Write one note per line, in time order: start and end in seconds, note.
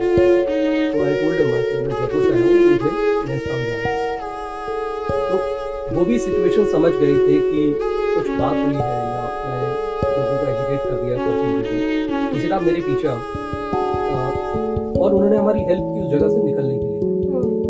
0.00 0.47 F4
0.48 0.93 D#4
0.93 1.86 A#4
1.90 2.10 G#4
2.10 2.33 F#4
2.33 2.79 F4
2.79 3.26 G#4
3.26 4.19 A#4
4.19 5.94 G#4
5.94 7.80 F#4
7.80 8.25 G#4
8.25 8.72 C#4
8.73 11.15 G#4
11.15 11.62 C#4
11.64 12.09 D#4
12.09 12.32 C#4
12.33 12.57 D#4
12.59 12.79 F4
12.79 13.03 F#4
13.04 14.90 G#4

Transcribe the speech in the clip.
हो? So I told him, I मैं जयपुर से आया हूँ और मुझे लेंस टाउन जाना है. तो वो भी सिचुएशन समझ गए थे कि कुछ बात हुई है या मैंने लोगों को एजिटेट कर दिया फॉर सम रीजन इसी आप मेरे पीछे आओ और उन्होंने हमारी हेल्प की उस जगह से निकलने के लिए